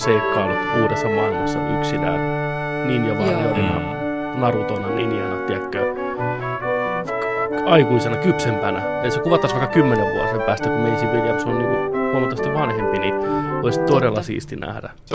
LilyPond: <<
  \new Staff \with { instrumentName = "trumpet" } { \time 4/4 \tempo 4 = 136 cis''4 d''4 e''4 fis''4~ | fis''1~ | fis''1~ | fis''4 d''8 cis''8 b'8 cis''8 d''4 |
e''4 fis''2.~ | fis''4 ais''4 a''4. g''8 | fis''2 d''4 e''4 | d''8 c''8 b'4 a'4 g'4 | }
  \new Staff \with { instrumentName = "horn" } { \time 4/4 a'1~ | a'1~ | a'2 b'4 fis'4~ | fis'2. b'4 |
a'1 | d''2. cis''4 | a'2 g'2 | a'4. g'4 fis'8 e'4 | }
  \new Staff \with { instrumentName = "trombone" } { \time 4/4 e'4 d'4. cis'8 d'4~ | d'1~ | d'2. cis'4~ | cis'4 b8 cis'8 d'8 e'8 fis'4 |
e'4 d'2.~ | d'4 g'8 fis'8 e'8 d'8 e'4 | d'2. c'4 | a4 d'4. c'8 b4 | }
  \new Staff \with { instrumentName = "tuba" } { \time 4/4 a8 g8 fis8 d8 a4 d4~ | d1~ | d4 d'4 b4 ais4~ | ais4 b4 b,4 b4 |
cis'4 d'4 d4 d'8 cis'8 | b8 a8 g4 a2 | d4 d'4 b4 c'4 | fis4 g4 d4 e4 | }
>>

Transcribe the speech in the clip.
seikkailut uudessa maailmassa yksinään. Ninja Warriorina, Mm. Narutona, Ninjana, tiedätkö, aikuisena, kypsempänä. Et se kuvattaisiin vaikka kymmenen vuoden päästä, kun Maisie Williams on niinku huomattavasti vanhempi, niin olisi todella Totta. siisti nähdä. Se